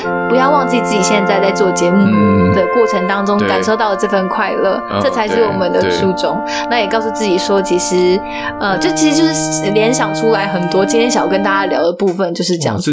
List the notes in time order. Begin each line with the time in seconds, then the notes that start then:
0.00 F3 C4 A4 F5
2.11 A3 F4 C5
3.15 A#3 A#4 D5
5.25 D4 F5
8.68 D#3 D#4 G5
10.80 D4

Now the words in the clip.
不要忘记自己现在在做节目的过程当中感受到的这份快乐，嗯、这才是我们的初衷。那也告诉自己说，其实呃，就其实就是联想出来很多今天想要跟大家聊的部分，就是这样子。